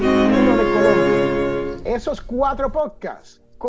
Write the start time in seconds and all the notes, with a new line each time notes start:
0.00 G#2 C4 F#4 D#5
0.31 F4 C#5
0.58 C#3 G#3